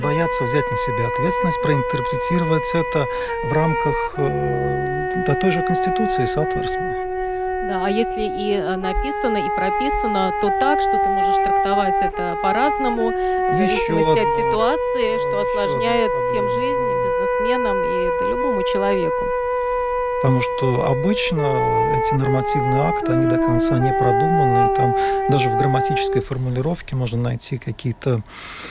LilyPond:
\new Staff \with { instrumentName = "flute" } { \time 4/4 \tempo 4 = 73 b'1 | ais'4 fis'2.~ | fis'2~ fis'8. gis'4~ gis'16~ | gis'8. g'2 gis'4 fis'16~ |
fis'8. ais'4 b'2~ b'16~ | b'1~ | b'2 a'4 gis'4 | e'4 g'2. | }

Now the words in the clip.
боятся взять на себя ответственность, проинтерпретировать это в рамках э, до той же Конституции Сатварсма. Да, а если и э, написано, и прописано, то так, что ты можешь трактовать это по-разному, в еще зависимости одна, от ситуации, да, что осложняет всем жизнь, да. бизнесменам и да, любому человеку. Потому что обычно эти нормативные акты, они до конца не продуманы, и там даже в грамматической формулировке можно найти какие-то